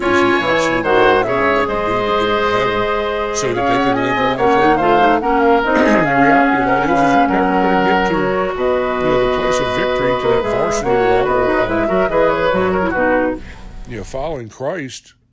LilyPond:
<<
  \new Staff \with { instrumentName = "flute" } { \time 4/4 \tempo 4 = 144 gis''2 fis''4 e''4 | dis''1~ | dis''8 f''8 fis''8 gis''4 fis''4 f''8~ | f''8 fis''8 f''8 dis''4 f''4 fis''8~ |
fis''8 f''4 fis''2 cis''8~ | cis''8 dis''2.~ dis''8~ | dis''4 e''4 fis''4 dis''4 | e''4 dis''8 cis''4. b'4 | }
  \new Staff \with { instrumentName = "oboe" } { \time 4/4 cis''2 c''4 cis''4 | c''1~ | c''8 cis''4 dis''4 cis''4 c''8~ | c''8 ais'4. gis'2 |
ais'8 b'4 ais'2~ ais'8~ | ais'8 b'2.~ b'8~ | b'2 cis''4 b'4~ | b'8 ais'8 b'4. ais'8 fis'4 | }
  \new Staff \with { instrumentName = "clarinet" } { \time 4/4 f'4 e'4 fis'4 gis'4~ | gis'1~ | gis'2~ gis'8 cis'8 dis'8 f'8 | dis'8 cis'4 dis'4 cis'4.~ |
cis'2.~ cis'8 fis'8~ | fis'1~ | fis'4 gis'4 fis'2 | e'8 fis'8 gis'4 fis'8. e'16 dis'4 | }
  \new Staff \with { instrumentName = "bassoon" } { \time 4/4 cis'4 e4 dis4 cis4 | gis1~ | gis8 cis'4. c'8 ais4 a8~ | a8 ais4 c'4 cis'4.~ |
cis'8 cis4 fis2~ fis8~ | fis8 b,2.~ b,8 | b8 ais8 gis4 ais4 b8 dis'8 | gis8 fis8 e4 fis4 b,4 | }
>>